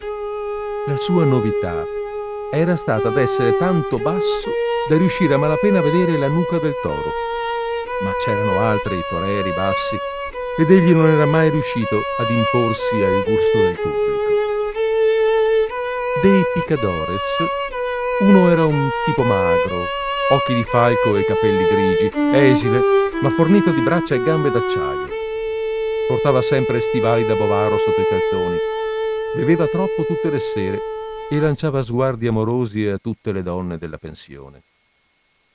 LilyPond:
\new Staff \with { instrumentName = "violin" } { \time 4/4 \tempo 4 = 61 gis'2. g'4 | gis'8 ais'8 b'2 ais'4 | b'4 cis''4. b'4. | cis''4 b'8 a'8 gis'4 a'4 |
b'4 cis''4 b'4 ais'8 b'8 | cis''4 b'8 a'4 d'8 g'8 e'8~ | e'8 fis'4 a'2~ a'8~ | a'1 | }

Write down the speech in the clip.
La sua novità era stata d'essere tanto basso da riuscire a malapena a vedere la nuca del toro. Ma c'erano altri toreri bassi ed egli non era mai riuscito ad imporsi al gusto del pubblico. Dei picadores, uno era un tipo magro, occhi di falco e capelli grigi, esile, ma fornito di braccia e gambe d'acciaio. Portava sempre stivali da bovaro sotto i calzoni Beveva troppo tutte le sere e lanciava sguardi amorosi a tutte le donne della pensione.